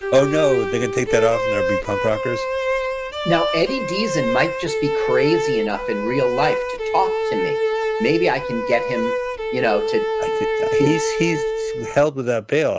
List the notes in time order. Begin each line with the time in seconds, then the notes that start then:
0.00 G4
1.06 A4
1.31 C5
1.85 B4
2.10 C5
3.11 D5
3.65 C5
4.66 A4
5.75 B4
6.78 A4
8.36 B4
9.37 A4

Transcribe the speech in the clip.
Oh no, they can take that off and there'll be punk rockers. Now, Eddie Deezen might just be crazy enough in real life to talk to me. Maybe I can get him, you know, to. I think he's he's held without bail.